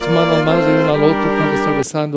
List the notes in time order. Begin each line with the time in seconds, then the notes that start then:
0.00 A#3 F4 D5
0.44 A3 C4 C5
0.92 G3 D4 G4 A#4